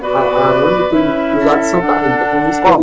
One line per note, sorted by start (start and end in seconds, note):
0.00 0.89 B3
0.00 0.91 F#4
0.00 1.36 B4
0.00 0.91 D5
0.89 1.79 C#4
0.89 1.81 E4
0.89 1.80 E5
1.40 2.67 A4
1.80 2.67 D4
1.80 2.67 F#5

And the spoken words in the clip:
A, a Anne tem usado Santa Rita como experimento.